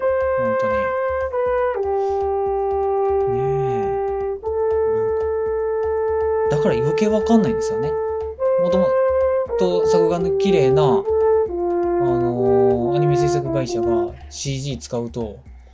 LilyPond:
\new Staff \with { instrumentName = "horn" } { \time 4/4 \tempo 4 = 136 c''2. b'4 | g'1~ | g'2 a'2~ | a'1~ |
a'2. c''4~ | c''4. ais'8 a'4 g'4~ | g'4 a'4 f'2 | g'4 f'4. e'8 f'4 | }